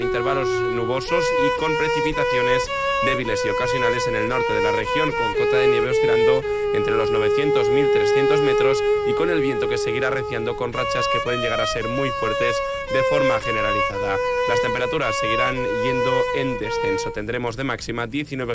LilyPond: \new Staff \with { instrumentName = "violin" } { \time 4/4 \tempo 4 = 112 fis'2 b'4 ais'4 | b'4 cis''4 b'2 | ais'4 b'8 ais'8 gis'4 a'4 | gis'1~ |
gis'1 | cis''4 dis''4 cis''2 | c''4 cis''4 b'2 | cis''4 b'2 ais'4 | }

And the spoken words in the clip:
intervalos nubosos y con precipitaciones débiles y ocasionales en el norte de la región, con cota de nieve oscilando entre los 900 y 1300 metros y con el viento que seguirá reciando con rachas que pueden llegar a ser muy fuertes de forma generalizada. Las temperaturas seguirán yendo en descenso. Tendremos de máxima 19